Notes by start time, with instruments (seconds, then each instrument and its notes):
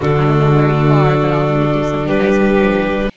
0.00 double bass D3, viola D4, violin F#4, clarinet A4
2.06 double bass G3, violin G4, clarinet B4